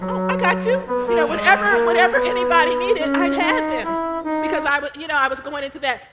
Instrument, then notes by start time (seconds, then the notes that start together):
bassoon
0.00 F#3
0.86 B3
1.06 A#3
1.29 G#3
1.69 A#3
2.12 B3
2.98 C#4
3.40 D#4
3.83 E4
4.24 D#4